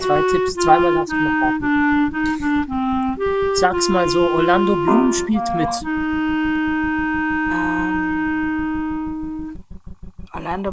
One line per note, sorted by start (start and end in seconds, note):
0.00 0.52 F#4
0.54 1.06 F4
1.06 1.59 D#4
1.59 2.10 D4
2.10 2.37 D#4
2.38 2.65 D4
2.66 3.17 C4
3.17 3.70 G4
3.70 5.29 F4
5.30 5.81 A#3
5.81 9.53 D#4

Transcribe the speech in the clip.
Zwei Tipps, zweimal darfst du noch raten. Ich sag's mal so, Orlando Bloom spielt mit. Ähm, Orlando